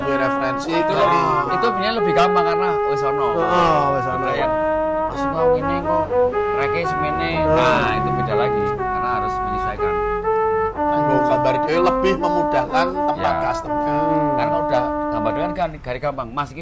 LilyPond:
\new Staff \with { instrumentName = "trombone" } { \time 4/4 \tempo 4 = 123 cis'4. dis'8 f'4 fis'4 | gis'2. fis'4~ | fis'4 dis'4. cis'8 b8 cis'8 | dis'8 b8 gis'4 fis'4 dis'4 |
fis'4 gis'4 fis'2 | gis'4 a'4 d'2 | c'4 d'4 c'8 d'8 e'4 | d'1 | }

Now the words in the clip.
duwe referensi itu kali. lebih itu sebenarnya lebih gampang karena wis ono Oh, wis ono, ya. yang mas kok ngene kok reke semene Oh. nah itu beda lagi karena harus menyesuaikan Nah, nggo gambar dhewe lebih memudahkan tempat Ya. customnya. Hmm. kan kalau udah gambar dengan kan gari gampang mas iki